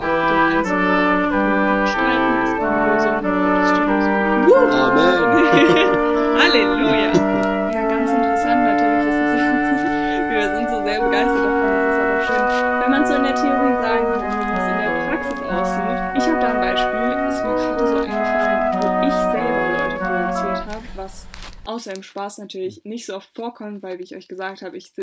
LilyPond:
<<
  \new Staff \with { instrumentName = "flute" } { \time 4/4 \tempo 4 = 93 b'4 d''4 b'4 a'4~ | a'4 d''4 ais'4 c''4 | d''2~ d''8 e''4.~ | e''8 f''4. fis''2~ |
fis''2 e''4 dis''4~ | dis''2. cis''4~ | cis''4 dis''2. | e''4 dis''4 cis''2 | }
  \new Staff \with { instrumentName = "oboe" } { \time 4/4 g'4 a'4 g'2 | fis'4 a'4 g'4 f'4~ | f'4. e'8 f'4 ais'4 | a'1~ |
a'4 fis'2.~ | fis'2 gis'2 | fis'1 | gis'4 dis'4 gis'4 fis'8 e'8 | }
  \new Staff \with { instrumentName = "clarinet" } { \time 4/4 e'4 d'2 e'4 | a4 d'4. dis'8 d'8 c'8 | ais4 d'2. | cis'4 d'2.~ |
d'4 cis'2 b4~ | b1 | ais4 b4. cis'8 dis'8 cis'8 | b2. ais4 | }
  \new Staff \with { instrumentName = "bassoon" } { \time 4/4 e4 fis4 g4 c4 | d4 fis4 g4 a4 | ais2~ ais8 a8 g4 | a4 d2. |
d'4 ais2 b4 | b,4 b8 ais8 gis8 fis8 e8 cis8 | fis4 b,2 b8 ais8 | gis4 fis4 e4 fis4 | }
>>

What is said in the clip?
auch den einzig wahren Frieden. Streiten ist keine Lösung, Gott ist die Lösung. Woo! Amen. Halleluja. Ja, ganz interessant. Natürlich ist es jetzt. Wir sind so sehr begeistert davon. Das ist aber schön, wenn man es so in der Theorie sagen kann, nur wie es in der Praxis aussieht. Ich habe da ein Beispiel, ist mir gerade so eingefallen, wo ich selber Leute provoziert habe, was außer im Spaß natürlich nicht so oft vorkommt, weil, wie ich euch gesagt habe, ich